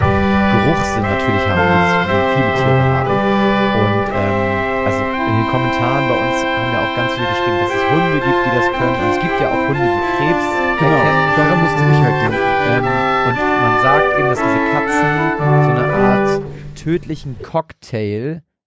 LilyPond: <<
  \new Staff \with { instrumentName = "trumpet" } { \time 4/4 \tempo 4 = 117 d''2 e''4 f''4 | e''2 d''2 | e''2 g''2~ | g''2 a''4 g''4 |
a''4 g''2 a''4~ | a''4 ais''4 a''2 | g''4 a''2 d''4 | e''4 fis''4 d''2 | }
  \new Staff \with { instrumentName = "oboe" } { \time 4/4 b'2 c''2~ | c''2 b'2 | c''1~ | c''1~ |
c''1 | d''2.~ d''8 c''8 | b'4 e''4 d''2 | a'2. b'4 | }
  \new Staff \with { instrumentName = "saxophone" } { \time 4/4 g'2. a'4 | g'1~ | g'2 e'2~ | e'2 f'4 g'4 |
f'4 e'8 f'8 g'8 e'8 f'4~ | f'4 g'2 fis'4 | g'2 fis'4 g'8 fis'8 | e'4 d'8 e'8 fis'4 g'4 | }
  \new Staff \with { instrumentName = "double bass" } { \time 4/4 g2 c'4 f4 | c'4 c4 g2 | c'1~ | c'2 f'4 e'4 |
f'4 c'8 d'8 e'8 c'8 f'8 e'8 | d'8 c'8 ais8 c'8 d'4 d4 | e'8 d'8 c'4 d'4 b4 | cis'4 d'4 d4 g4 | }
>>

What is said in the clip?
Geruchssinn natürlich haben, wie das, wie ihn viele Tiere haben. Und ähm, also in den Kommentaren bei uns haben ja auch ganz viele geschrieben, dass es Hunde gibt, die das können. Und es gibt ja auch Hunde, die Krebs Genau, erkennen können. daran musste ich halt denken. Ähm, und man sagt eben, dass diese Katzen so eine Art tödlichen Cocktail